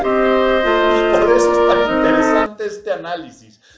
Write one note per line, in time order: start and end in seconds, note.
0.00 0.64 C4
0.00 0.61 G4
0.00 1.25 C5
0.00 1.25 D#5
0.62 1.25 A3
0.62 1.84 F4
1.25 1.87 A#3
1.25 2.17 A#4
1.25 1.85 D5
1.84 2.46 C4
1.84 2.45 D#4
1.84 2.46 D#5
2.18 2.46 A4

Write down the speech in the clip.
y por eso es tan interesante este análisis.